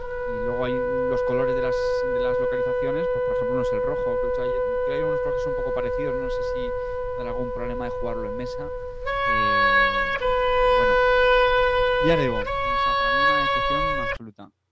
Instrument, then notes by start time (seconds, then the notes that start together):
oboe
0.00 B4
9.05 C#5
10.20 B4
12.45 C#5